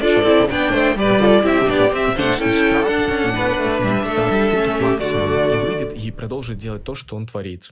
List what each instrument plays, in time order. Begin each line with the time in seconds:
0.00 cello D4, viola F4, violin A4 D5
0.23 cello C4, viola E4
0.49 cello B3, viola D4, violin D5 G5
0.71 cello A3, violin C5
0.95 cello G3, viola G4, violin B4 D5
1.20 viola F4, violin A4
1.42 cello C4, viola E4, violin G4 E5
1.64 cello B3, viola D4, violin D5
1.91 viola C4, cello C4, violin E5
2.15 cello A3, viola D4, violin C5 F#5
2.38 cello C#4, viola E4, violin A4 G5
2.84 viola D4, cello D4, violin F#5
3.09 cello C#4
3.34 cello B3, violin B4
3.57 cello A3
3.82 cello G3, violin E5
4.04 cello A3, violin A4
4.30 cello G3
4.51 cello A3, viola C#4
4.78 violin G4
4.98 cello D3, viola A3, violin F#4 D5